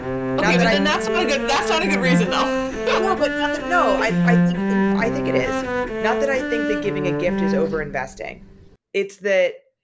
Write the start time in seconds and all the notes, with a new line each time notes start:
0.00 C3
0.43 F3
0.68 G3
0.91 A3
1.35 A#3
1.58 A3
1.82 G3
2.02 F3
2.25 C4
2.74 A3
3.17 D4
3.60 C4
4.09 F3
4.56 G3
4.99 C3
5.44 C4
5.64 B3
5.87 A3
6.38 D4
6.84 D3
7.26 G3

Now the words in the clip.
Okay, but that I- then that's not a good that's not a good reason though. No, but not that, no, I, I think, I think it is. Not that I think that giving a gift is over investing. It's that,